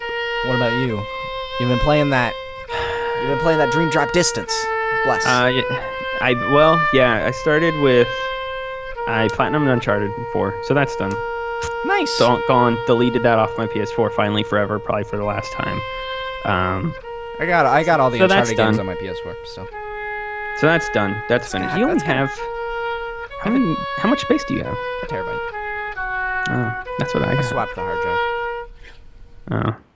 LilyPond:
\new Staff \with { instrumentName = "oboe" } { \time 4/4 \tempo 4 = 67 ais'4 c''2 ais'4~ | ais'4 a'4 b'8 c''8 d''4 | c''2 ais'8 a'8 ais'4~ | ais'1~ |
ais'4 c''2 ais'4~ | ais'2 gis'2 | fis'8 gis'8 ais'4 cis''4. b'8 | ais'8 gis'8 fis'4 b'4 ais'4 | }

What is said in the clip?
What about you? You've been playing that. You've been playing that Dream Drop Distance. Bless. Uh, yeah, I well, yeah, I started with I platinumed Uncharted 4, so that's done. Nice. So gone, deleted that off my PS4 finally forever, probably for the last time. Um, I got I got all the so Uncharted games on my PS4 still. So that's done. That's, that's finished. God, you only have how many? How much space do you have? A terabyte. Oh, that's what I got. I swapped the hard drive. Oh,